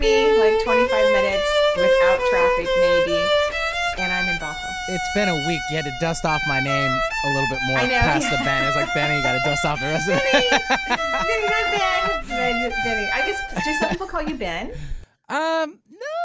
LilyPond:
\new Staff \with { instrumentName = "violin" } { \time 4/4 \tempo 4 = 137 a'4. b'8 c''4 d''4 | c''4 b'4 c''4 d''4 | e''8 f''8 g''4 fis''2~ | fis''2~ fis''16 g''4 e''8.~ |
e''16 a''4 g''4. f''8 e''8.~ | e''16 f''2 g''4.~ g''16~ | g''4 e''4 f''4 e''4 | f''4 g''2 a''4 | }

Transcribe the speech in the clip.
me, like 25 minutes without traffic, maybe. And I'm in Bothell. It's been a week. You had to dust off my name a little bit more I know, past yeah. the Ben. It's like Benny, you got to dust off the rest of it. Benny, not Ben. Ben- Benny. I guess do some people call you Ben? um, no,